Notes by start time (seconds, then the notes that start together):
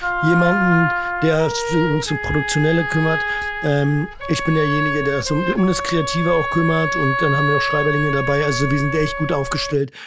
0.00 F4
1.38 A#4
2.05 G#4
4.20 C#5
5.25 C5
5.56 C#5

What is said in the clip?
jemanden, der uns um Produktionelle kümmert. Ähm, ich bin derjenige, der sich um, um das Kreative auch kümmert und dann haben wir noch Schreiberlinge dabei. Also wir sind echt gut aufgestellt.